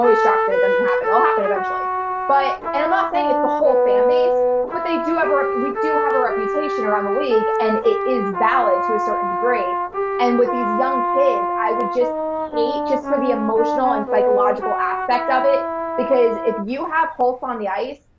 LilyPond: \new Staff \with { instrumentName = "trombone" } { \time 4/4 \tempo 4 = 115 a'4 b'4 a'8. gis'16 fis'4~ | fis'4 e'4 d'4 b4~ | b4 e'4 g'4 a'4 | g'2 a'4 g'4 |
f'2. g'4 | f'2. dis'4 | d'4 cis'4 d'8 cis'8 b4 | fis'4 e'2. | }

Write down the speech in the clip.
always shocked that it doesn't happen. It'll happen eventually. But and I'm not saying it's the whole fan base, but they do have a we do have a reputation around the league, and it is valid to a certain degree. And with these young kids, I would just hate just for the emotional and psychological aspect of it because if you have Holtz on the ice